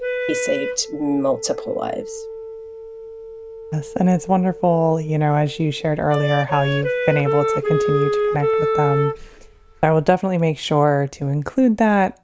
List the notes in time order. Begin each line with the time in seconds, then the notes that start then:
0.00 B4
0.76 A4
6.08 D5
6.48 C#5
6.83 B4
7.23 A4
7.62 G#4
8.39 A4